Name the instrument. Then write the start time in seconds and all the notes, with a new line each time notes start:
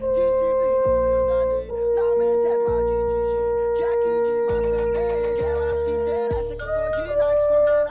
horn
0.00 C5
1.68 A#4
6.64 D#5
7.08 D5